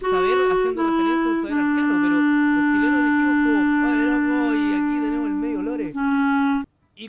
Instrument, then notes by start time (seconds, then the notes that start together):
clarinet
0.01 F#4
0.74 E4
1.47 D4
5.92 C#4